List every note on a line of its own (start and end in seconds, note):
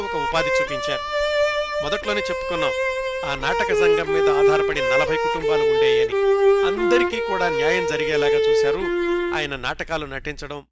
0.00 0.34 A#4
0.35 0.67 C5
0.67 2.02 D5
2.03 3.38 C5
3.41 3.70 A#4
3.70 4.04 G#4
4.06 4.73 G4
4.75 5.06 C5
5.06 5.40 A#4
5.42 6.09 A4
6.09 6.77 G4
6.77 7.11 F4
7.11 8.11 A#4
8.11 8.78 A4
8.80 9.47 F4